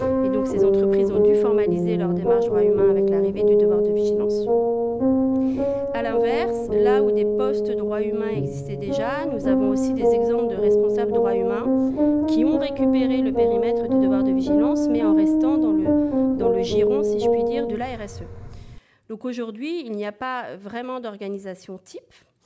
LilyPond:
\new Staff \with { instrumentName = "tuba" } { \time 4/4 \tempo 4 = 108 c'4 g4 gis4 f4 | ais8 gis8 g4 gis2 | ais4 c'4 cis'4 ais4 | gis2. cis4 |
cis'4 c'4 ais4 gis4 | ais4 c'8 d'8 dis'8 cis'8 c'4 | ais4 c'4 d'4 dis'4~ | dis'8 d'8 c'8 ais8 gis4 ais4 | }